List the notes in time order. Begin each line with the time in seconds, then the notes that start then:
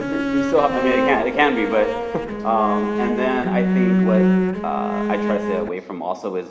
0.00 C#4
0.58 C4
1.14 A#3
2.27 G#3
3.44 F#3
4.53 G#3